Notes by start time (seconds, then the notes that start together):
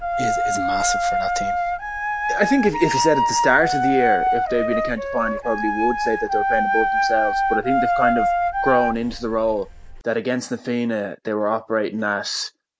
0.00 F5
1.78 G#5
2.72 A#5
3.57 F#5
4.46 D#5
4.95 C#5
5.42 G#5
6.27 G5
7.63 F5
8.52 G5